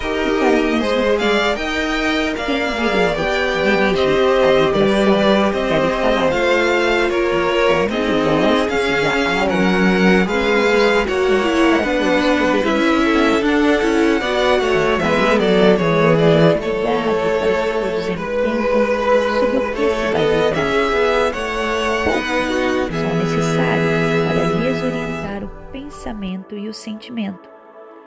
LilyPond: <<
  \new Staff \with { instrumentName = "violin" } { \time 4/4 \tempo 4 = 76 dis''4. f''8 g''4 f''4 | g''4 dis''4 d''4 dis''4 | f''4 cis''4 dis''4 f''4 | fis''4 f''4 fis''2 |
e''4 fis''2 e''8 d''8 | cis''8 d''8 cis''2 b'4~ | b'4 cis''8 dis''8 e''4 fis''4~ | fis''4 e''2. | }
  \new Staff \with { instrumentName = "violin" } { \time 4/4 ais'4 c''8 d''8 dis''4 d''4~ | d''4 c''4 b'4 c''4~ | c''4 ais'4 gis'2 | ais'4 b'4 cis''4 b'4~ |
b'8 a'4. d''8 cis''8 b'8 a'8 | gis'4 a'2 b'4~ | b'4 a'4 gis'4 cis''4 | b'8 fis'8 gis'2. | }
  \new Staff \with { instrumentName = "viola" } { \time 4/4 g'4 gis'4 ais'4. gis'8 | g'1 | f'2 dis'4 cis'4~ | cis'4 gis'4 fis'8 e'8 d'4 |
e'4 d'8 e'8 fis'4 b4 | e'1~ | e'1 | dis'4 b2. | }
  \new Staff \with { instrumentName = "cello" } { \time 4/4 dis'4 gis4 dis'4 ais4 | b4 c'4 g4 c'4 | a4 ais4 c'4 cis'4 | fis4 gis4 ais4 b4 |
cis'4 d'8 cis'8 b8 a8 gis8 fis8 | e4 a2 gis4~ | gis4 a8 b8 cis'8 b8 a4 | b4 e2. | }
>>